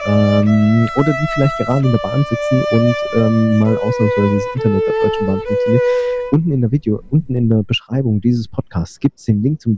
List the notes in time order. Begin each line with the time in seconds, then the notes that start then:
0.00 D5
0.46 E5
1.82 D5
3.65 B4
4.57 A4
5.45 B4